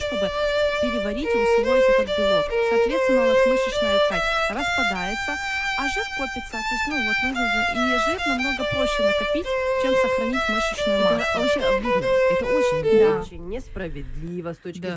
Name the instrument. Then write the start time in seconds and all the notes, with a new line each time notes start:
violin
0.00 D5
1.23 A#4
1.64 C5
2.07 D5
2.50 A#4
2.89 C5
3.71 D5
4.11 E5
4.58 F5
4.94 G5
6.52 A5
6.90 G5
7.34 F5
7.75 E5
8.17 F5
8.38 G5
8.59 D5
9.44 C5
10.32 E5
10.77 D5
11.18 E5
11.38 D5
11.60 C5
11.83 B4
12.01 C5
12.43 B4
12.83 A4